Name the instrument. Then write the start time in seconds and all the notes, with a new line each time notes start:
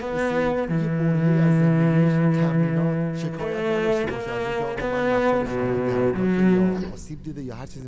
cello
0.00 B3
0.68 E3
3.39 A3
4.09 A#3
4.80 B3
5.45 B2
6.14 F#3